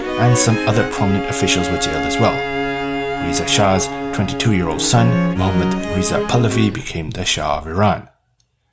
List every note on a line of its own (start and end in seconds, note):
0.00 0.48 B3
0.00 0.90 D#4
0.00 0.44 F#4
0.00 0.27 D#5
0.27 0.49 C#5
0.47 0.92 C4
0.47 5.35 G#4
0.47 0.71 G#5
0.72 0.93 F#5
0.92 2.24 C#4
0.92 6.26 C#4
0.92 4.92 F5
2.24 4.68 C#3
4.71 4.93 D#3
4.92 5.36 F3
4.92 5.36 C#5
5.35 5.80 F#3
5.35 5.79 A#4
5.35 6.69 D#5
5.83 6.71 G#3
5.83 6.49 G#4
6.26 6.71 C4
6.49 6.71 F#4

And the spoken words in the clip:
and some other prominent officials were jailed as well. Reza Shah's 22-year-old son, Mohammad Reza Pahlavi, became the Shah of Iran.